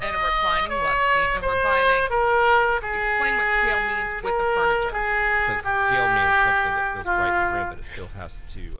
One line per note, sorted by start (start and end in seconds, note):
0.00 0.69 D#5
0.69 1.39 C#5
1.41 2.10 C5
2.10 2.80 A#4
2.81 4.23 G#4
4.23 4.92 A#4
4.92 5.62 G#4
5.64 7.04 G4
7.04 7.75 F4